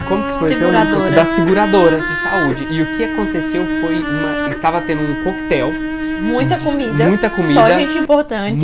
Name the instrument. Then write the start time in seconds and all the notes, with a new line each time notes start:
cello
0.00 C#4
0.48 D#4
0.97 E4
1.51 D#4
1.99 F4
2.53 D#4
4.01 D4
4.53 D#4
6.81 F4
7.82 D#4